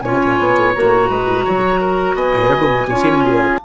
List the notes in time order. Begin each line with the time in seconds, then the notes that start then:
0.00 C#4 F4 C#5 G#5
0.39 B3
0.74 A#3 F#4 A#5
1.09 G#3 B4
1.44 F#3 C#5
1.81 A#4
2.14 B3 D#5 G#5
2.89 C#4 F4 C#5
3.23 G#4